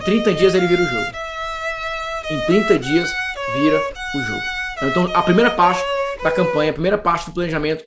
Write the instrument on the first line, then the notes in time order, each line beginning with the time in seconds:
violin
0.00 D#5
0.56 F5
1.12 E5
2.23 D#5
2.49 E5
2.82 F#5
3.35 C#5
3.95 F#5
4.76 E5
5.07 D#5
5.60 C#5
6.19 B4